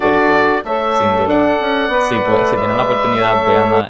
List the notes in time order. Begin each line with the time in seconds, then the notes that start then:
0.00 D4 F#4 A4 D5
0.64 A3 A4 C#5 E5
1.26 D4 D5 F#5
1.60 C#4
1.88 B3 B4
2.25 A3
2.56 G#3 E5
3.18 A3 A4 C#5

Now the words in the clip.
película, sin duda. Si, pues, si tienen la oportunidad, véanla